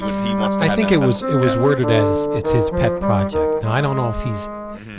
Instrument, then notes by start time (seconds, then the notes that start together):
bassoon
0.00 G3
1.19 C4
1.80 D3
2.42 D#3
2.71 F3
3.00 G3
3.31 D#3
3.62 G#3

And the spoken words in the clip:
would. He wants to. I have think that it was it was worded as it's his pet project. Now I don't know if he's Mm-hmm.